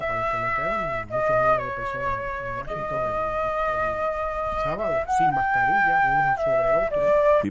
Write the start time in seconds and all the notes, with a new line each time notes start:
0.00 E5
1.10 D#5
1.58 C#5
2.66 D#5
4.78 E5
5.06 F#5
5.30 G5
6.36 E5
6.90 D5